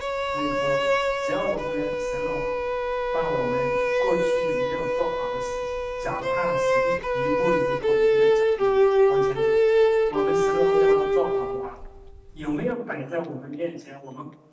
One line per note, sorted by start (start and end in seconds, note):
0.00 1.56 C#5
1.58 6.21 B4
6.21 6.99 C5
7.02 7.80 B4
7.82 8.58 A4
8.58 9.35 G4
9.35 10.12 A4
10.12 11.68 G4